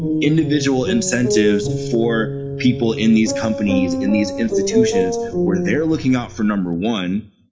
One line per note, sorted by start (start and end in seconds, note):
0.00 0.41 D#3
0.41 0.81 C#3
0.84 1.23 F#3
1.23 1.63 G#3
1.64 3.25 C#3
3.25 3.66 C#4
3.67 4.07 C4
4.07 4.48 C#4
4.50 4.70 G3
4.70 4.91 A3
4.91 5.32 A#3
5.32 5.73 F3